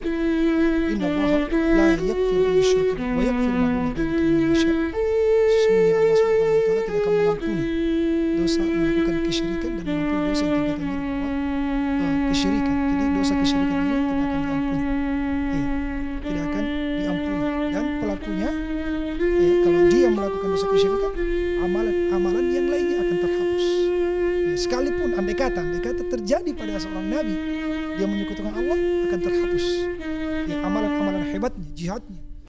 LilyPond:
\new Staff \with { instrumentName = "viola" } { \time 4/4 \tempo 4 = 61 e'4 d'8 e'8 fis'4 b4 | e'4 a'2 gis'8 e'8~ | e'2 d'4 cis'4~ | cis'1~ |
cis'8 d'2 dis'4 f'8~ | f'8 g'4 f'2~ f'8~ | f'2. dis'4~ | dis'4 f'4. dis'8 d'4 | }